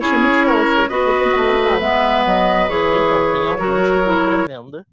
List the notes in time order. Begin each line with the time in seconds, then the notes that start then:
0.00 C#4 E4 G#4 C#5
0.46 A#4
0.88 B3 F#4 B4 D#5
1.36 A3
1.79 G#3 B3 E5
2.26 F#3 D#5
2.68 E3 G#4 C#5
3.58 F#3 F#4 A#4
4.04 E4